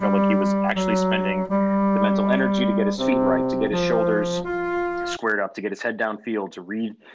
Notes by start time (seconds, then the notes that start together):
0.00 G3
0.74 F#3
1.48 G3
2.96 C3
3.71 F3
4.43 F4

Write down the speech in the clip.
Felt like he was actually spending the mental energy to get his feet right, to get his shoulders squared up to get his head downfield to read